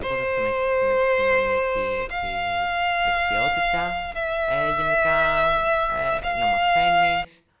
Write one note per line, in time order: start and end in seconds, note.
0.02 2.09 C5
2.09 4.14 F5
4.14 6.21 E5
6.23 7.25 F5